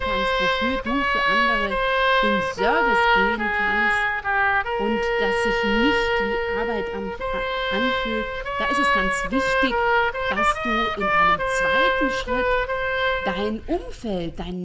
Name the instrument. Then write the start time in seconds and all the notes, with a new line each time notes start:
oboe
0.00 C5
0.85 C#5
1.69 C5
2.57 A#4
3.37 G#4
4.23 G4
4.64 A#4
7.19 C5
8.44 C#5
9.31 C5
9.70 A#4
10.13 C5
10.35 D5
10.54 D#5
11.00 D5
11.38 C5
12.27 B4
12.67 C5